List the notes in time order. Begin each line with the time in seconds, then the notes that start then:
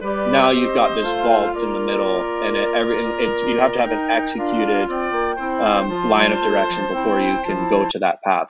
0.00 G3 G4 B4 D5
0.48 C4 C5 D#5
1.00 A3 F4 F5
1.53 A#3 A#4 D5
3.83 D#4 G5
4.35 D4 F4 F5
4.87 C4 D5 G5
5.11 A#3
5.35 C4 E4 C5
5.87 F3 F4 A5
6.15 G3
6.39 A3
6.69 F3
6.90 C4 E4 G5
7.42 F3 F4 A5
7.55 E4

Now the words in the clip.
now you've got this vault in the middle, and it, every and it, you have to have an executed um, line of direction before you can go to that path.